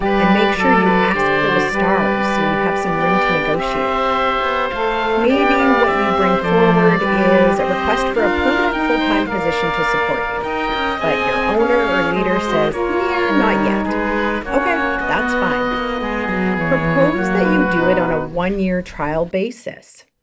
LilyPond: <<
  \new Staff \with { instrumentName = "oboe" } { \time 4/4 \tempo 4 = 105 d''1~ | d''4~ d''16 g''4 e''4.~ e''16~ | e''16 f''4 g''8 f''8 e''4 d''8.~ | d''4~ d''16 dis''4 f''4 g''8.~ |
g''16 f''2 g''4 gis''8.~ | gis''16 f''4 dis''4 cis''4.~ cis''16~ | cis''16 b'4 cis''4 dis''4.~ dis''16~ | dis''4 cis''4. b'4. | }
  \new Staff \with { instrumentName = "oboe" } { \time 4/4 b'4 a'8 b'8 c''4 b'4~ | b'4 d''4~ d''16 c''4.~ c''16~ | c''4~ c''16 d''4. c''4~ c''16~ | c''16 b'4 c''4 ais'4. c''16~ |
c''16 d''2 dis''4.~ dis''16~ | dis''16 cis''4 c''4 ais'4.~ ais'16~ | ais'16 gis'4 fis'2~ fis'8. | gis'2 fis'2 | }
  \new Staff \with { instrumentName = "saxophone" } { \time 4/4 g'4 a'4 g'8 fis'8 g'4~ | g'1~ | g'16 a'4 g'2 a'8.~ | a'16 g'2 f'4 dis'8.~ |
dis'16 ais'2. gis'8.~ | gis'4.~ gis'16 fis'8 f'4 dis'8.~ | dis'4~ dis'16 cis'4~ cis'16 b4.~ | b2 ais4 dis'4 | }
  \new Staff \with { instrumentName = "cello" } { \time 4/4 g4 fis4 d4 g4~ | g4 b4~ b16 c'4. b16~ | b16 a4 b4 c'4 f8.~ | f16 g4 c'4 d'4 dis'8.~ |
dis'16 ais2 dis'8 cis'8 c'8.~ | c'16 cis'4 gis4 ais4 g8.~ | g16 gis4 ais4 b4~ b16 ais8 | gis8 fis8 e4 fis4 b,4 | }
>>